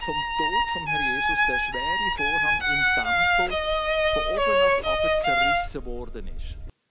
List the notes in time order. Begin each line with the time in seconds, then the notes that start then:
0.00 A#5
0.86 G#5
1.72 A#5
2.17 G#5
2.60 F#5
3.04 F5
3.50 D#5
4.37 C#5
4.83 D#5
5.23 F5